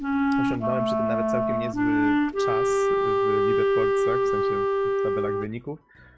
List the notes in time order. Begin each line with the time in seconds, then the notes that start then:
0.00 C#4
0.58 A3
1.73 D4
2.33 G4